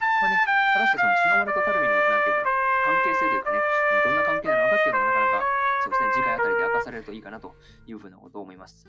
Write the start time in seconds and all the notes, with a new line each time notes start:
0.00 A5
0.46 G5
0.97 F5
1.46 D5
2.45 C5
3.44 D5
4.45 D#5
4.92 C5
5.39 C#5
5.91 C5
6.38 A#4